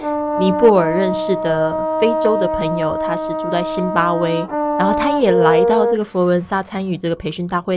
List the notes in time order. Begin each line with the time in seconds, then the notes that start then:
0.00 D4
0.73 D#4
4.50 D4
5.23 A#3